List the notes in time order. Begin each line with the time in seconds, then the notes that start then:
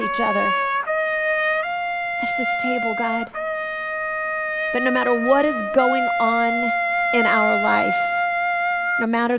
0.00 C#5
0.86 D#5
1.62 F5
3.34 D#5
5.78 F5